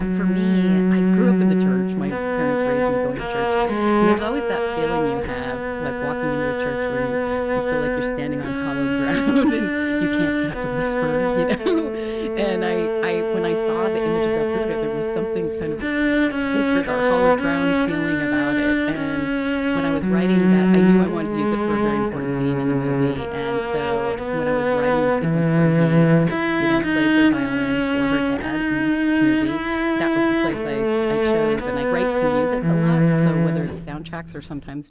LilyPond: \new Staff \with { instrumentName = "cello" } { \time 4/4 \tempo 4 = 57 fis2 b4 ais8 gis8 | ais4 b2. | cis'4 d'4 b4 a4~ | a2. d'8 cis'8 |
b8 cis'8 d'4 cis'4 fis4 | gis4 cis4 ais4 b4 | e4 e'8 dis'8 cis'4 dis'4 | e'4 a4 b4 e4 | }